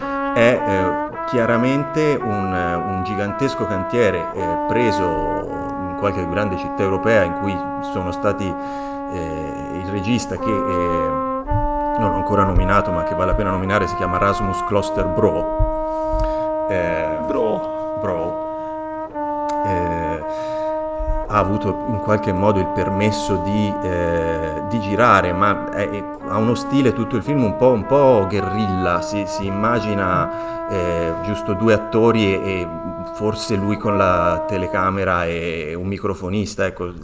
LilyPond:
\new Staff \with { instrumentName = "trombone" } { \time 4/4 \tempo 4 = 55 cis'8 d'8 e'4 fis'4 e'4 | d'4 cis'2.~ | cis'4. c'4 d'4 dis'8~ | dis'8 f'4 dis'2~ dis'8~ |
dis'4. d'4 dis'4 d'8~ | d'1 | cis'4 dis'8 e'8 fis'8 dis'8 e'4~ | e'2. dis'4 | }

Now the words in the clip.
è eh, chiaramente un, un, gigantesco cantiere eh, preso in qualche grande città europea in cui sono stati eh, il regista che eh, non ho ancora nominato ma che vale la pena nominare si chiama Rasmus Kloster Bro. bro. Bro. Eh, ha avuto in qualche modo il permesso di, eh, di girare, ma è, ha uno stile tutto il film un po', un po guerrilla, si, si immagina eh, giusto due attori e, e, forse lui con la telecamera e un microfonista, ecco,